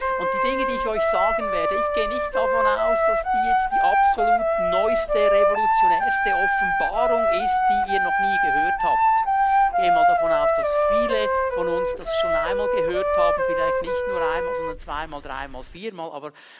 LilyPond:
\new Staff \with { instrumentName = "flute" } { \time 4/4 \tempo 4 = 130 c''2 e''4 d''4~ | d''4 c''4 e''4 fis''4 | g''4 f''8 e''4. d''4 | a''4 g''2 e''4 |
fis''4 g''2 a''4 | g''4 f''4 e''4 d''4 | c''4 b'4 e''4 b'4 | d''4 c''4 b'2 | }